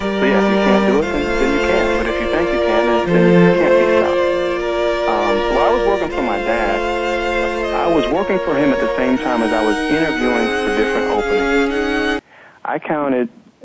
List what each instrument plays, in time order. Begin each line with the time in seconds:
0.00 cello G3, viola G4, violin A#4 D5
1.00 cello A3, viola F4, violin C5 F5
2.03 cello A#3, violin D5
2.56 violin A#4
3.06 cello F3, violin A4 C5
3.54 cello A3, violin C5
4.04 cello A#3, violin D5
4.59 violin A#4
6.10 cello A3, violin C5 F5
7.62 violin D#5
8.13 cello A#3, violin A#4 C#5
9.15 viola D#4, cello D#4, violin F#5
10.18 cello C4, violin G#4
11.18 cello C#4, viola C#4, violin F5
11.69 viola D#4, violin F#5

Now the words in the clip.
So yeah, if you can't do it, then then you can't. But if you think you can, then then you can't be stopped. Um, while I was working for my dad, I was working for him at the same time as I was interviewing for different openings. I counted